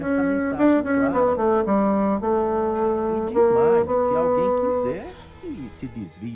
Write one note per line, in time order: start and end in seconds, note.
0.00 0.55 C#4
0.57 0.83 D4
0.83 1.11 C#4
1.12 1.36 B3
1.36 1.64 A3
1.65 2.20 G3
2.20 3.31 A3
3.33 3.86 A#3
3.86 4.96 B3